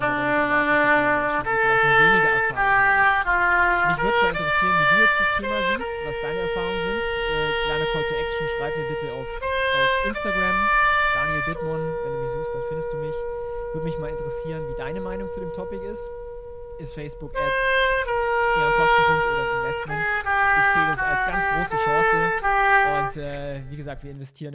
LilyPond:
\new Staff \with { instrumentName = "oboe" } { \time 4/4 \tempo 4 = 83 d'2 a'4. g'8~ | g'8 f'4 ais'8 d''4. c''8 | ais'1~ | ais'4 c''4 d''2 |
ais'1~ | ais'1 | c''4 ais'2~ ais'8 gis'8 | g'4 fis'8 g'8 a'4 g'4 | }